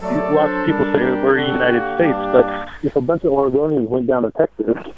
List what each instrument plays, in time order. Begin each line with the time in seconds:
0.00 bassoon F#3, clarinet A3, oboe A4, flute D5
0.34 clarinet D4, flute C5
0.67 bassoon G3, flute A#4
0.99 oboe G4
1.32 bassoon D3, clarinet C4, oboe F#4, flute A4
1.65 clarinet A#3, flute G4
1.98 bassoon G2, oboe D4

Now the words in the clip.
lots of people say we're United States, but if a bunch of Oregonians went down to Texas